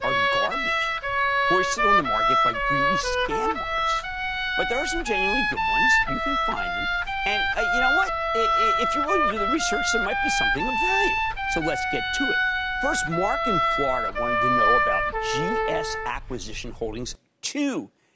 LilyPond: \new Staff \with { instrumentName = "oboe" } { \time 4/4 \tempo 4 = 119 cis''4 e''4 cis''4. d''8 | e''4 cis''4 b'8 a'8 e''4 | fis''2 gis''4 a''4 | e''4 f''4 g''4 f''4 |
e''2 d''8 e''8 f''4 | g''4 a''4. g''8 fis''4~ | fis''2 e''2 | d''2 a'2 | }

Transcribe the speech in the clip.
are garbage, foisted on the market by greedy scam artists. But there are some genuinely good ones. You can find them. And uh, you know what? If you're willing to do the research, there might be something of value. So let's get to it. First, Mark in Florida wanted to know about GS Acquisition Holdings 2,